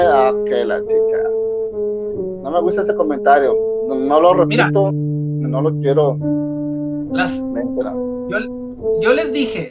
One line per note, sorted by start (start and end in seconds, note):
0.00 0.86 G#3
0.86 1.71 A3
1.71 2.14 G#3
2.15 2.55 F#3
2.55 3.41 G#3
3.44 4.28 A3
4.28 6.21 D3
6.21 7.06 D4
7.09 7.91 C4
7.91 8.77 B3
8.81 9.64 A3